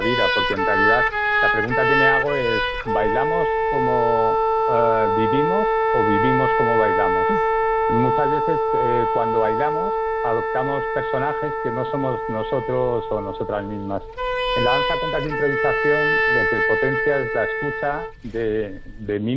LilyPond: \new Staff \with { instrumentName = "oboe" } { \time 4/4 \tempo 4 = 106 b'4 a'4 gis'4 a'4 | b'4 a'2.~ | a'1~ | a'1~ |
a'1~ | a'1~ | a'4 b'2 a'4~ | a'1 | }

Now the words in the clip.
vida, porque en realidad la pregunta que me hago es, ¿bailamos como eh, vivimos o vivimos como bailamos? Mm. Muchas veces eh, cuando bailamos adoptamos personajes que no somos nosotros o nosotras mismas. En la danza contra la improvisación lo que potencia es la escucha de, de mí